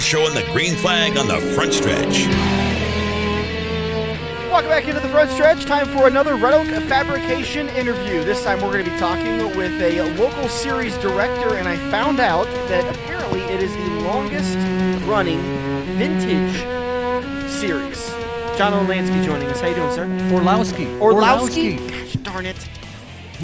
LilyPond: \new Staff \with { instrumentName = "cello" } { \time 4/4 \tempo 4 = 87 ais4 gis4 cis'4 g4 | gis4 a4 ais4 c'4 | cis'4 dis'4 e'8. b4~ b16~ | b8. e'4 dis'4 ais4 b16~ |
b8. cis'4 b4 ais4 gis16~ | gis8. fis4 cis4~ cis16 fis4 | b4 cis'4 ais4 fis4 | b4 fis4 b,2 | }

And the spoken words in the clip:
showing the green flag on the front stretch. Welcome back into the front stretch. Time for another Red Oak Fabrication interview. This time we're going to be talking with a local series director, and I found out that apparently it is the longest running vintage series. John Orlansky joining us. How you doing, sir? Orlowski. Orlowski? Gosh darn it.